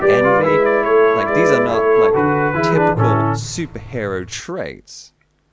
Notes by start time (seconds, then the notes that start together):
0.00 G3 G4 B4 D5
0.24 F4
0.43 G#3 E4 E5
0.65 D5
0.84 A3 A4 C#5
1.25 G#3 B4 D5
1.70 A3 A4 C#5
2.14 D3 F#4 B4
2.53 E3 E4 G#4
2.75 D4
2.95 A2 C#4 E4 A4